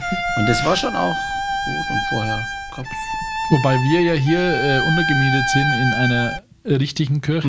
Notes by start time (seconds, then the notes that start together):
0.00 F5
0.69 G5
2.84 A5
4.25 G5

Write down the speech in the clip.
Und das war schon auch gut. Und vorher gab es. Wobei wir ja hier äh, untergemietet sind in einer richtigen Kirche.